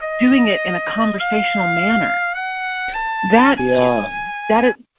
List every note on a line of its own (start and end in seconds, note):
0.00 1.19 D#5
1.19 2.34 F5
2.34 2.94 F#5
2.94 3.53 A5
3.56 4.75 G#5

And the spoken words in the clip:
doing it in a conversational manner. That yeah. that is